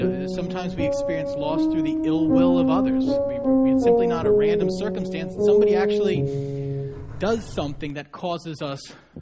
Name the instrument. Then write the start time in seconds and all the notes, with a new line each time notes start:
tuba
0.00 F#3
0.77 C#4
1.51 D#4
2.29 C4
3.07 C#4
3.43 C4
3.81 A#3
4.22 G#3
4.58 F#3
5.37 G#3
6.13 C#3